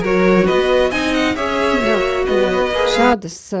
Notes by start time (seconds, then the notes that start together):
0.00 F#3 F#4 A#4 C#5
0.44 B3 B4 D#5
0.90 C4 D#4 D#5 G#5
1.13 F#5
1.35 C#4 G#4 C#5 E5
1.81 A#3 F#4
2.26 B3 B4 D#5
2.71 A#3 G#4
2.92 G#3 F5